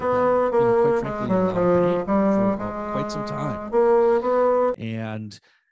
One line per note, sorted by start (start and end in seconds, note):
0.00 0.51 B3
0.51 1.02 A#3
1.02 1.28 G#3
1.28 1.53 F#3
1.53 2.04 F3
2.06 2.57 G3
2.58 3.71 G#3
3.71 4.21 A#3
4.21 4.72 B3